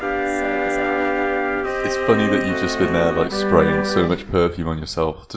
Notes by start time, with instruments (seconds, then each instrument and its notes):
0.00 cello B3 D4, trumpet G4 F5
1.63 cello C4, trumpet D#5
2.47 cello A3, trumpet F#4
3.29 cello G3 B3, trumpet G4 D5